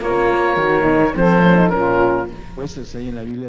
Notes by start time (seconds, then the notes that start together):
0.00 A#3 F4 A#4 C#5
0.56 D#3 F#4
0.82 D#4
1.14 F3 C4 A4 C5
1.43 C#4
1.55 D#4
1.69 A#2 C#4 F4 A#4